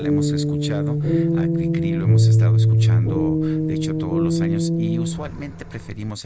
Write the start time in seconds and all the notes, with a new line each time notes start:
0.00 D3
1.05 E3
2.04 A2
3.07 D#3
4.09 E3